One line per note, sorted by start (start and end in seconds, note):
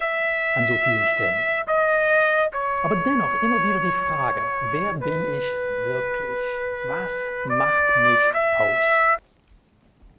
0.00 1.66 E5
1.67 2.50 D#5
2.52 5.00 C#5
5.00 7.48 B4
7.48 8.32 D5
8.33 9.17 E5